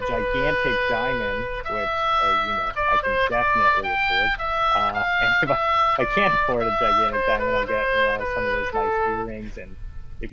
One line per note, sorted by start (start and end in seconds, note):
0.00 1.64 B4
1.64 2.73 E5
2.75 3.02 D5
3.02 3.30 C5
3.31 3.83 D5
3.83 4.37 G5
4.38 4.93 E5
4.93 5.46 F5
5.46 5.99 E5
5.99 6.54 D5
6.59 7.12 E5
7.12 7.38 C5
7.38 7.66 B4
7.67 8.19 C5
8.19 8.72 B4
8.72 9.27 A4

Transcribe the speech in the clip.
gigantic diamond, which uh, you know I can definitely afford. Uh, and if I, I can't afford a gigantic diamond, I'll get uh, some of those nice earrings. And if